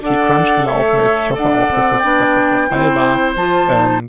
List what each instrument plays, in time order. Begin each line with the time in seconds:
0.00 bassoon D4, clarinet A4, oboe D5, flute F#5
0.66 bassoon A3, oboe C#5, flute E5
1.35 bassoon D4, oboe D5, flute F#5
1.70 bassoon C4
1.98 bassoon B3, clarinet D4, flute G5
2.69 bassoon C4, clarinet E4, oboe C5
3.35 bassoon F3, clarinet F4, flute A5
3.71 clarinet D#4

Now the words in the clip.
viel Crunch gelaufen ist. Ich hoffe auch, dass das, dass das der Fall war, ähm,